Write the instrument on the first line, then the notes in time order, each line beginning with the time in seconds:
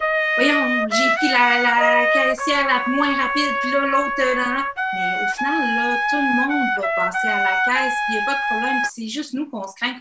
trumpet
0.00 D#5
0.90 E5
1.16 F#5
1.77 D#5
2.38 C#5
4.76 F#5
5.36 G#5
6.49 F#5
6.82 E5
7.13 F#5
7.73 G#5